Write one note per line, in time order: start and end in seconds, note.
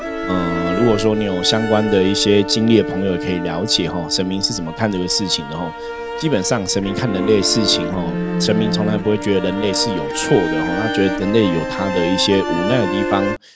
0.00 1.10 C#4
0.00 1.09 E4
0.00 4.65 A4
0.00 1.09 E5
1.09 6.82 D4
1.09 4.63 D4
1.09 2.21 F#5
2.21 10.09 F5
4.63 6.82 A#3
4.63 6.83 A#4
6.83 7.90 A3
6.83 7.39 C4
6.83 7.92 F4
7.39 7.93 D4
7.90 8.99 F3
7.90 9.02 D#4
7.90 9.02 A4
9.00 10.09 A#3
9.00 10.10 D4
9.00 11.20 A#4
10.09 12.28 D#4
10.09 10.66 D#4
10.09 11.18 G5
10.68 11.22 D4
11.20 12.29 C4
11.20 12.29 C5
11.20 13.36 A5
12.29 13.36 D4
12.29 13.36 F4
12.29 12.82 D5
12.82 13.36 C5